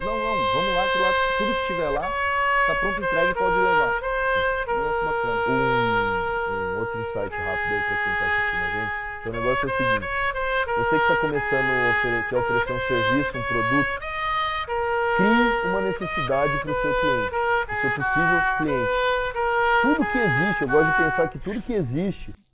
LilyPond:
\new Staff \with { instrumentName = "oboe" } { \time 4/4 \tempo 4 = 90 c''2. cis''4~ | cis''8 c''8 ais'4 c''4 ais'4~ | ais'2. gis'4~ | gis'2 cis''8 c''8 cis''8 c''8 |
ais'4 gis'4. ais'8 c''4 | cis''4 dis''4 ais'2 | dis''8 cis''8 b'4 ais'8 gis'8 fis'4 | b'4 ais'4 gis'4 fis'4 | }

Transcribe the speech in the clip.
Não, não, vamos lá que lá, tudo que tiver lá, tá pronto, entregue e pode levar. Sim. Um negócio bacana. Um, um outro insight rápido aí pra quem tá assistindo a gente, que o negócio é o seguinte: você que está começando a ofere quer oferecer um serviço, um produto, crie uma necessidade para o seu cliente, para o seu possível cliente. Tudo que existe, eu gosto de pensar que tudo que existe,